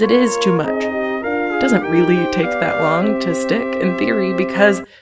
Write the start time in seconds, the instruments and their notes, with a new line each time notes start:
0.00 tuba A#3, trombone F4, horn A#4, trumpet C#5
0.61 tuba C4, trombone D#4, horn G#4, trumpet D#5
0.91 horn G4
1.21 tuba D4, horn F4, trombone A#4, trumpet F5
1.51 trombone G#4
1.80 tuba D#4, trombone G4, horn A#4, trumpet G5
2.14 horn C5
2.42 tuba B3, horn D5, trumpet F5
3.01 tuba C4, horn C5, trumpet E5